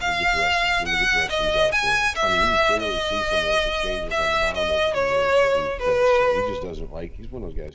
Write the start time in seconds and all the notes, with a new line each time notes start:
0.00 F5
0.85 F#5
1.29 D#5
1.71 G#5
2.15 E5
2.78 D#5
4.10 E5
4.54 D#5
4.93 C#5
5.79 B4